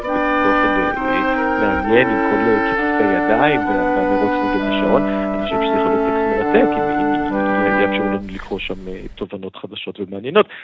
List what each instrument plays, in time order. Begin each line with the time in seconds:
0.00 bassoon B3, clarinet D4, oboe D5
0.07 flute G5
0.94 bassoon C4, clarinet D#4, oboe C5
1.36 oboe A#4
1.83 bassoon C#4, clarinet E4, oboe A4
2.76 clarinet D4, bassoon D4, flute F#5
3.64 bassoon B3, oboe B4
4.57 bassoon G3, flute E5
5.48 bassoon A3, clarinet C#4, oboe A4
6.37 bassoon D3, clarinet D4, flute F#5
7.28 bassoon G3, oboe G4, flute B4